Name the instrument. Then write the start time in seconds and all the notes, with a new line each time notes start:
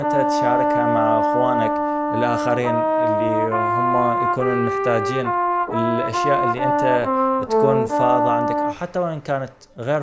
trombone
0.00 D4
2.64 D#4
3.50 F4
4.40 G4
5.24 F4
5.70 E4
6.12 F4
6.57 D4
7.04 C4
7.47 A3
7.88 D4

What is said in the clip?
أنت تشاركها مع أخوانك الآخرين اللي هم يكونون محتاجين الأشياء اللي أنت تكون فاضة عندك حتى وإن كانت غير